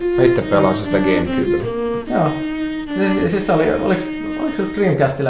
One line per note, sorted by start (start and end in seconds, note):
0.00 0.41 F4
0.41 0.82 D#4
0.84 1.25 D4
1.25 1.43 C4
1.43 1.63 F4
1.63 2.04 A#3
2.06 2.87 D#4
2.87 3.28 D4
3.30 4.94 D#4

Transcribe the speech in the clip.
Mä itse pelasin sitä Gamecubella. joo. Siis, siis se oli, oliko, oliko se just Dreamcastilla,